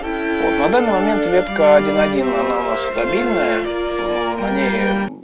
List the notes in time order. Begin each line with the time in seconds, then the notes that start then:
0.00 C#4 E4 A4 G5
0.75 D4 F5
1.47 G3 G4 D5
2.19 C4 C5 E5
2.55 A#3
2.92 A3 F4 F5
3.64 A#3 A#4 D5
4.36 G3 A#3 G5